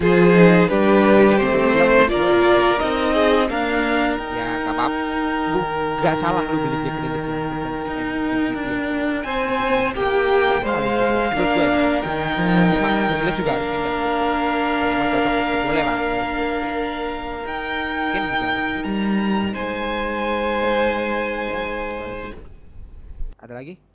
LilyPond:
<<
  \new Staff \with { instrumentName = "violin" } { \time 4/4 \tempo 4 = 86 c''4 b'4 c''4 d''4 | dis''4 f''4 g''2~ | g''1~ | g''4~ g''16 gis''4 g''4 f''8.~ |
f''4~ f''16 g''2 f''8.~ | f''1~ | f''4 g''2 ais''4 | gis''1 | }
  \new Staff \with { instrumentName = "violin" } { \time 4/4 gis'4 g'4. c''8 ais'4~ | ais'8 gis'8 ais'2.~ | ais'1~ | ais'4~ ais'16 c''4 g'4 c''8.~ |
c''16 ais'2.~ ais'8.~ | ais'1~ | ais'1 | c''1 | }
  \new Staff \with { instrumentName = "viola" } { \time 4/4 f'8 dis'8 d'4 c'4 f'4 | dis'4 ais4 dis'2~ | dis'1~ | dis'1~ |
dis'16 d'4 dis'2 d'8.~ | d'1~ | d'4 dis'2.~ | dis'1 | }
  \new Staff \with { instrumentName = "cello" } { \time 4/4 f4 g4 a4 ais4 | c'4 d'4 dis'2 | dis2.~ dis16 dis'8.~ | dis'16 d'4 c'4 ais4 gis8.~ |
gis16 ais4 dis8 f8 g8 dis8 ais8.~ | ais1~ | ais4 dis'2 g4 | gis1 | }
>>